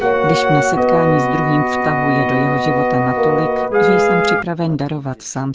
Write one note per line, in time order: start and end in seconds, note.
0.00 0.74 A#3
0.00 3.71 F#4
0.00 0.76 C#5
0.00 0.74 F#5
0.76 3.15 B3
0.76 4.42 B4
0.76 3.72 D#5
3.15 3.69 A#3
3.69 4.42 G#3
3.69 4.42 G#4
3.69 4.42 F5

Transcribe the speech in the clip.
když mne setkání s druhým vtahuje do jeho života natolik, že jsem připraven darovat sám